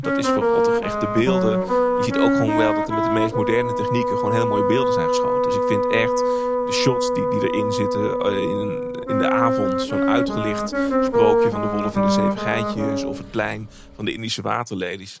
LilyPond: \new Staff \with { instrumentName = "bassoon" } { \time 4/4 \tempo 4 = 146 cis'8 c'8 ais4 gis4 fis4 | b4 cis'4 dis'4 e'4 | b1~ | b1~ |
b1~ | b2 c'2 | cis'4 gis4 cis'8 c'8 ais4 | gis4 g4 gis4 cis4 | }